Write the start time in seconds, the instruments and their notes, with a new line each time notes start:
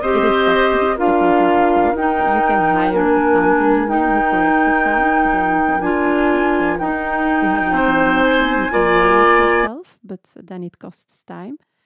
0.00 bassoon C4, clarinet G4, oboe C5, flute D#5
0.95 bassoon D4, clarinet F4, oboe A#4, flute F5
1.94 bassoon D#4, clarinet D#4, flute G5
2.92 bassoon A#3, clarinet D4, flute G#5
3.87 bassoon D#4, clarinet D#4, flute G5
5.80 bassoon D4, clarinet F4, flute G#5
6.78 bassoon D#4, clarinet D#4, flute G5
7.71 bassoon C4, oboe C5
8.22 flute G#5
8.70 bassoon A#3, clarinet F4, oboe D5